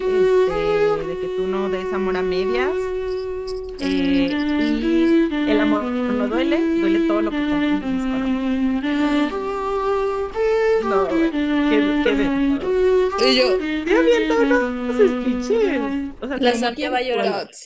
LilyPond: \new Staff \with { instrumentName = "viola" } { \time 4/4 \tempo 4 = 119 fis'4 gis'4 fis'2~ | fis'2.~ fis'8 cis'8~ | cis'8 d'4 e'4 d'4 b8~ | b8 e'2 d'4 c'8~ |
c'4. d'4 g'4.~ | g'8 a'4 g'8 e'8 d'4. | cis'4 fis'4 g'8 fis'8 dis'8 e'8 | dis'8 cis'8 b2 cis'4 | }